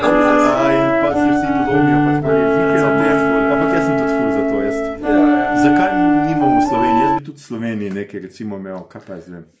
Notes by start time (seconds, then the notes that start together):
0.00 B3 D4 G#4 D5
0.54 C#4 E4 A4 E5
1.09 D4 F#5
1.39 C#4
1.69 D3 D4
2.21 A3 C#4 E5
4.99 D4 F#5
6.39 G5
6.64 C#4 E4 A5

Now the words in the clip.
A, in pa si vsi lomijo, pač malo jezike That's na a tem. mouthful, ja. Ampak jaz sem tudi ful za to. Ja, ja. Zakaj nimamo v Sloveniji? Jaz bi tudi v Sloveniji nekaj, recimo, imel, kaj pa jaz vem.